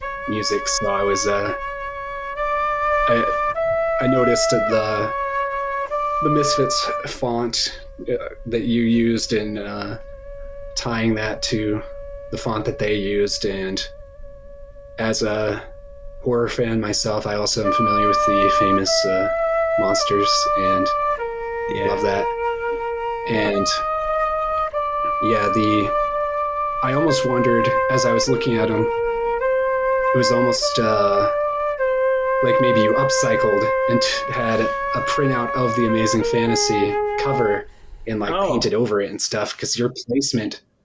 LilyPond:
\new Staff \with { instrumentName = "flute" } { \time 4/4 \tempo 4 = 51 cis''2 d''4 e''4 | cis''4 d''4 cis''2~ | cis''1~ | cis''2. d''4 |
e''4 d''4 ais'2 | dis''4 d''2 c''4 | ais'4 c''4 d''4 c''4~ | c''4 cis''4. c''16 ais'16 gis'4 | }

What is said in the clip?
music. So I was uh, I I noticed the the Misfits font uh, that you used in uh, tying that to the font that they used, and as a horror fan myself, I also am familiar with the famous uh, monsters and Yeah. love that. And yeah, the I almost wondered as I was looking at them, it was almost uh, like maybe you upcycled and t- had a printout of the Amazing Fantasy cover and like Oh. painted over it and stuff because your placement,